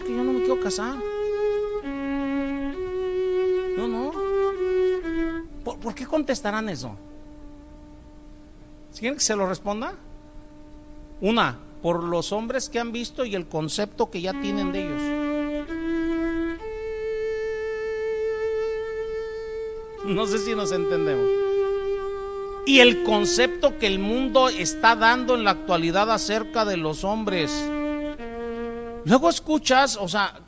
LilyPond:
\new Staff \with { instrumentName = "viola" } { \time 4/4 \tempo 4 = 66 fis'4 gis'4 cis'4 fis'4~ | fis'8 g'8 fis'8 e'8 d'2~ | d'1~ | d'2.~ d'8. cis'16~ |
cis'16 d'4 e'4 a'4.~ a'16~ | a'2 g'2~ | g'4 f'4 dis'2~ | dis'2 d'4 ais4 | }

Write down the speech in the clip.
que yo no me quiero casar. No, no. ¿Por, ¿por qué contestarán eso? ¿Quieren que se lo responda? Una, por los hombres que han visto y el concepto que ya tienen de ellos. No sé si nos entendemos. Y el concepto que el mundo está dando en la actualidad acerca de los hombres. Luego escuchas, o sea,